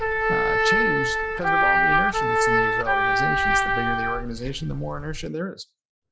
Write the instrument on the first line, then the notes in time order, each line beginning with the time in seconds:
oboe
0.00 A4
1.42 G4
2.12 A4
2.85 G4